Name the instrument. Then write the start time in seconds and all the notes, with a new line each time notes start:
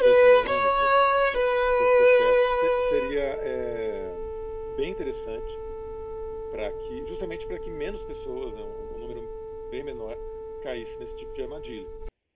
violin
0.00 B4
0.46 C#5
1.34 B4
3.13 A4